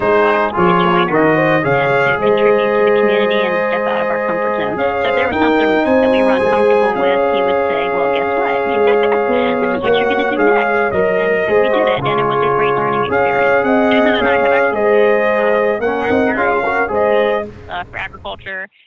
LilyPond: <<
  \new Staff \with { instrumentName = "trumpet" } { \time 4/4 \tempo 4 = 110 c''4 cis''4 dis''4 f''4 | dis''1~ | dis''8. f''4 g''4 gis''4~ gis''16~ | gis''8. f''2.~ f''16~ |
f''2 fis''4 f''4 | dis''2 cis''2 | f''4 fis''4 f''4 dis''4~ | dis''4 fis''4 f''4 dis''4 | }
  \new Staff \with { instrumentName = "horn" } { \time 4/4 gis'2 ais'8 c''8 cis''4 | c''1~ | c''8. cis''8 c''8 ais'4 c''4~ c''16~ | c''8. cis''2.~ cis''16~ |
cis''1~ | cis''4 c''4 gis'2 | cis''4 dis''4 cis''4 c''4~ | c''4 ais'4 gis'8 ais'8 c''4 | }
  \new Staff \with { instrumentName = "trombone" } { \time 4/4 dis'4 f'4 fis'4 gis'4~ | gis'1~ | gis'4.~ gis'16 dis'2 gis'16~ | gis'1~ |
gis'2 fis'4 gis'4 | ais'4 gis'8 fis'8 f'2 | gis'1~ | gis'4 cis'8 dis'8 f'8 fis'8 gis'4 | }
  \new Staff \with { instrumentName = "tuba" } { \time 4/4 gis4 f4 dis4 cis4 | gis1~ | gis8. cis'4 dis'4 c'4 gis16~ | gis8. cis'2.~ cis'16 |
gis4 b4 ais4 gis4 | fis4 gis4 cis2 | cis'4 c'4 cis'4 gis4~ | gis4 ais8 c'8 cis'4 gis4 | }
>>